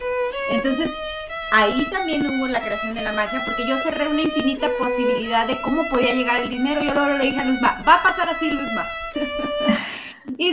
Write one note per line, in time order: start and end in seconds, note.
0.00 0.32 B4
0.32 0.64 C#5
0.64 1.29 D#5
1.29 1.93 E5
1.93 2.58 F#5
2.59 2.92 E5
2.95 3.25 D#5
3.25 3.90 E5
3.90 4.55 D#5
4.59 5.21 B4
5.21 6.52 E5
6.53 7.83 F#5
7.83 9.13 E5
9.14 9.77 D5